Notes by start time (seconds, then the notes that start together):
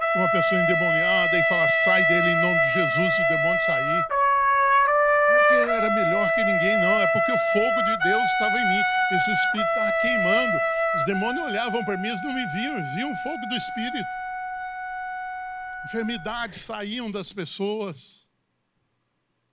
0.00 E5
4.10 C#5
4.87 D5
5.67 E5
8.00 F#5
9.56 E5
11.09 F#5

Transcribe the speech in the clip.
para uma pessoa endemoniada e falar, sai dele em nome de Jesus, e o demônio sair. Não é porque era melhor que ninguém, não, é porque o fogo de Deus estava em mim. Esse Espírito estava queimando. Os demônios olhavam para mim, eles não me viam, eles viam o fogo do Espírito. Enfermidades saíam das pessoas